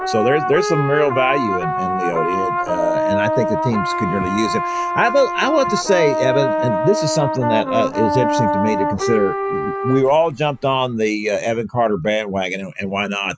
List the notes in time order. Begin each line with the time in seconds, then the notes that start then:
0.00 F#4
0.55 G#4
1.09 F4
1.60 F#4
2.14 F4
2.67 D#4
3.74 F4
5.85 D#4
7.40 D4
7.65 C4
7.91 D4
8.99 G4